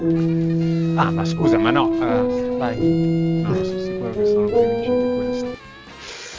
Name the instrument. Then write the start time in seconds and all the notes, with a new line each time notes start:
tuba
0.00 E3
1.42 E4
2.08 B3
2.79 E3
3.48 F#3
4.14 G#3
4.52 A#3
4.85 B3